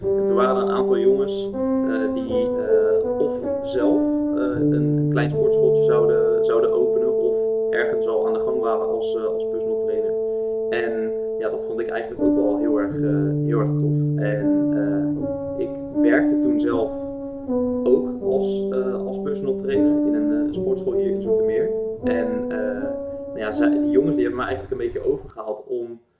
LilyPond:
\new Staff \with { instrumentName = "tuba" } { \time 4/4 \tempo 4 = 79 g2 c'4 b8 a8 | b8 cis'8 d'4 d4 a4~ | a1~ | a1 |
d'4 d2 d'4 | cis'4 d'4 cis'4 b4 | g2 d'4 fis8 g8 | a4 b4 cis'4 d'4 | }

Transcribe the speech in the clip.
En toen waren er een aantal jongens die of zelf een, een klein sportschooltje zouden, zouden openen of ergens al aan de gang waren als, als personal trainer. En ja, dat vond ik eigenlijk ook wel heel erg, heel erg tof. En ik werkte toen zelf ook als, als personal trainer in een, een, sportschool hier in Zoetermeer. En nou ja, die jongens die hebben me eigenlijk een beetje overgehaald om